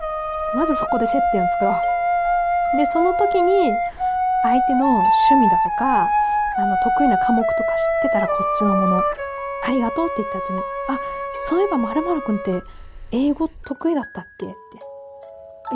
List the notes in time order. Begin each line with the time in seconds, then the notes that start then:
0.00 D#5
0.87 F5
3.97 F#5
4.81 A5
5.67 G#5
6.53 F#5
7.40 E5
8.27 D5
9.17 C#5